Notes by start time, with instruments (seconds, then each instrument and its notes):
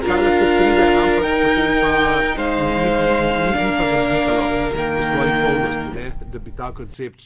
0.00 cello D4, viola F4, violin A#4
0.06 violin F5
1.21 cello D#4, viola D#4, violin G5
2.36 cello G#3, violin C5 F5
3.52 cello A#3, viola D4, violin A#4
4.74 cello D#3, viola A#3, violin G5